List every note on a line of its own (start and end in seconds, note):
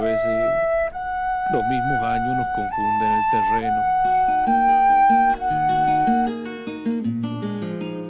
0.00 0.90 E5
0.92 2.70 F#5
2.70 3.60 A5
3.61 4.46 F#5
4.46 5.35 G5
5.38 6.28 F#5